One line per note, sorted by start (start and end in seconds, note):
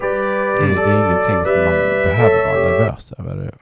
0.00 1.08 G3
0.00 0.70 G4
0.00 0.69 B4
0.00 1.45 D5
0.73 1.44 A4
0.73 2.17 D5
1.08 1.44 F#3
1.44 2.16 G3
1.44 2.16 B4
1.44 2.88 E5
2.16 2.88 A3
2.16 2.54 A4
2.16 2.88 C#5
2.54 2.88 G4